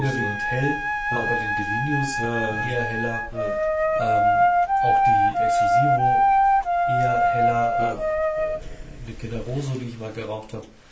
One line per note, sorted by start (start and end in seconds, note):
0.00 3.30 G#5
3.33 3.99 D#5
4.00 4.65 F5
4.66 5.32 G5
5.33 5.97 F5
5.97 6.63 G5
6.64 7.95 F5
7.95 8.61 D#5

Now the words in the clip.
Ne? überwiegend hell, Ja. auch bei den Divinius Ja, eher heller. Ähm, auch die Exclusivo eher heller. Ja. Äh, eine Generoso, die ich mal geraucht habe,